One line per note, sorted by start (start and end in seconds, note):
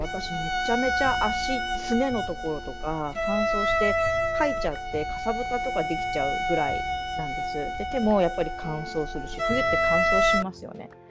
0.04 3.14 F#5
3.14 4.70 E5
4.70 9.38 F#5
9.38 10.43 E5